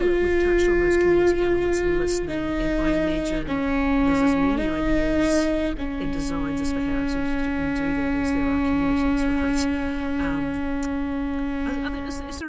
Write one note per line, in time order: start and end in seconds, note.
0.00 2.28 F4
2.28 3.43 D#4
3.47 4.58 C#4
4.58 5.73 D#4
5.77 12.41 C#4